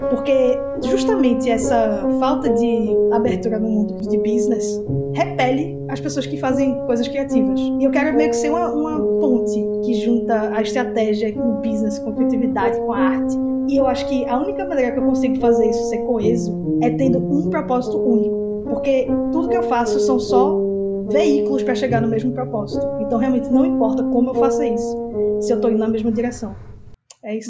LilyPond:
\new Staff \with { instrumentName = "tuba" } { \time 4/4 \tempo 4 = 74 cis'4 c'4 cis'8 c'8 ais8 gis8 | fis4 gis4 cis2 | cis'4 c'4 ais4 gis4~ | gis2 cis'4 c'8 ais8 |
c'4 cis'4. c'8 ais4 | f8 dis8 f8 fis8 gis4 cis'8 c'8 | ais8 gis8 g4 gis4 cis4 | cis'4 c'4 ais4 gis4 | }